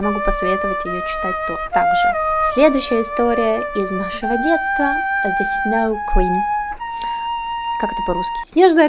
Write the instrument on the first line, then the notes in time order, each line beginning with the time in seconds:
flute
0.01 D5
0.84 D#5
1.71 F5
2.12 D#5
2.51 D5
4.21 G5
5.90 G#5
6.78 A#5